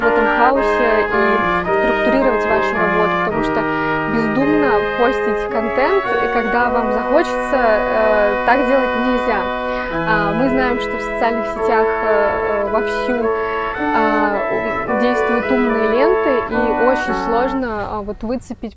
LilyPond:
<<
  \new Staff \with { instrumentName = "trumpet" } { \time 4/4 \tempo 4 = 109 ais'4 c''4 d''4 dis''4 | c''4 d''4 dis''2~ | dis''2 e''4 fis''4 | dis''1~ |
dis''2 gis''4 e''4~ | e''4 cis''2 b'4 | cis''4 fis''4 e''4 d''4 | e''8 d''8 cis''4 b'4 a'4 | }
  \new Staff \with { instrumentName = "oboe" } { \time 4/4 f'8 g'8 gis'2 ais'4 | gis'2 ais'2 | c''2 cis''2 | b'1~ |
b'1~ | b'4 a'2 b'4 | a'2. b'4~ | b'4 a'4 fis'2 | }
  \new Staff \with { instrumentName = "trombone" } { \time 4/4 d'4 dis'4 f'4 dis'4~ | dis'4 f'4 g'2 | gis'2. fis'4~ | fis'1~ |
fis'2 e'2~ | e'1~ | e'4 d'4 e'4 fis'4 | e'2 d'4 cis'4 | }
  \new Staff \with { instrumentName = "tuba" } { \time 4/4 ais4 gis4 g8 f8 g4 | gis8 g8 f4 dis2 | gis2 cis'4 ais4 | b1~ |
b2 e4 gis4~ | gis4 a2 gis4 | a4 d'4 cis'4 b8 a8 | gis4 a4 b4 fis4 | }
>>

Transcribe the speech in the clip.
в этом хаосе и структурировать вашу работу, потому что бездумно постить контент, когда вам захочется, э, так делать нельзя. А, мы знаем, что в социальных сетях э, вовсю а, действуют умные ленты, и очень сложно а, вот выцепить